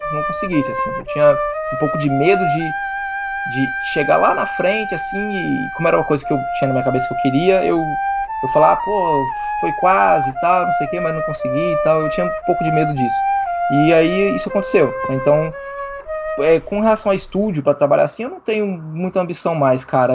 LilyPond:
\new Staff \with { instrumentName = "flute" } { \time 4/4 \tempo 4 = 116 d''4 c''4 d''4 dis''4 | f''4 g''2.~ | g''1 | f''2. g''4 |
a''4 ais''4 gis''4 g''4 | f''4 dis''4 d''4 dis''4 | f''4 g''4 f''4 dis''4 | c''2 cis''4 dis''4 | }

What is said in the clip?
se não conseguisse, assim, eu tinha um pouco de medo de, de chegar lá na frente, assim, e como era uma coisa que eu tinha na minha cabeça que eu queria, eu, eu falar, ah, pô, foi quase e tal, não sei o que, mas não consegui e tal, eu tinha um pouco de medo disso. E aí isso aconteceu, né? então é, com relação a estúdio para trabalhar assim, eu não tenho muita ambição mais, cara.